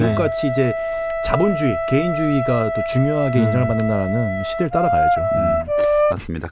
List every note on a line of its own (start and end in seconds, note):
0.00 4.69 E5
4.70 5.15 F5
5.15 5.62 E5
5.66 6.12 D5